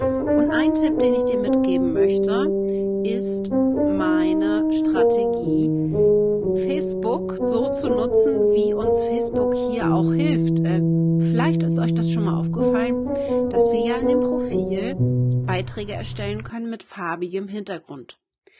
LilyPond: \new Staff \with { instrumentName = "tuba" } { \time 4/4 \tempo 4 = 124 c'8 d'8 dis'4 b4 c'4 | g2.~ g16 c'8 d'16~ | d'16 dis'2 ais4 dis8.~ | dis16 gis4 fis2 b8 cis'16~ |
cis'16 b8 a8 gis4 ais4 b8.~ | b16 e2.~ e8.~ | e2 b4 cis'8 b8 | ais4 b4 fis4 b,4 | }